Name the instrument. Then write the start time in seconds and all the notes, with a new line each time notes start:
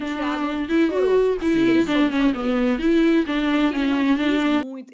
viola
0.00 D4
0.68 E4
0.90 F#4
1.41 E4
1.86 D4
2.10 C#4
2.34 B3
2.79 E4
3.26 D4
3.72 C#4
4.17 D4